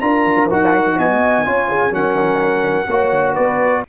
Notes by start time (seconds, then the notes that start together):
0.00 D4 F4 A#4 A#5
0.50 D#4 F#4 F#5
0.98 B3 D#5 G#5
1.45 C#4 F4 C#5
1.69 G#4
1.90 F#3 C#4 A#4 F#5
2.88 A#3 F#4 C#5
3.33 B3 B4 D5